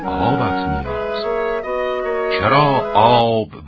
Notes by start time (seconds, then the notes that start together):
0.00 F#3 C#4 A#4 F#5
0.82 G#3 G#4 B4 E5
1.22 A#3 C#5
1.62 B3 F#4 D#5
2.03 A#3 C#5
2.43 G#3 G#4 E5
2.83 B4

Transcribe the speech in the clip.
آبت نیاز. چرا آب